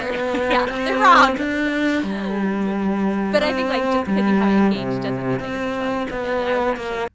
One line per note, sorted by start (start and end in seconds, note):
0.00 0.67 B3
0.69 1.36 C4
1.37 2.03 D4
2.03 3.37 G3
3.38 4.05 C4
4.06 4.73 G3
4.74 5.39 C3
5.39 6.07 C4
6.10 6.76 B3
6.76 7.08 A#3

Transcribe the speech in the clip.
their yeah they're wrong it's okay, you can say that. but i think like just because you haven't engaged doesn't mean that your sexuality is Yeah. broken and i was actually Yeah.